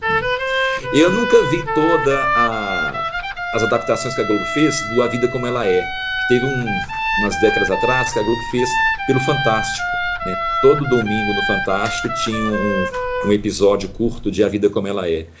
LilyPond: \new Staff \with { instrumentName = "oboe" } { \time 4/4 \tempo 4 = 144 a'8 b'8 c''4 b'2 | a'4 d''4 f''4 e''8 f''16 g''16 | f''4 e''2.~ | e''4. fis''2~ fis''8 |
g''8 a''4 g''4 a''4 ais''8~ | ais''8 a''4 g''2 f''8~ | f''8 e''4. f''8 g''4. | f''4 e''8 d''8 c''4 b'4 | }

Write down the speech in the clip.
Né? Eu nunca vi toda a, as adaptações que a Globo fez do A Vida Como Ela É, que teve um, umas décadas atrás, que a Globo fez pelo Fantástico. Né? Todo domingo no Fantástico tinha um, um episódio curto de A Vida Como Ela É.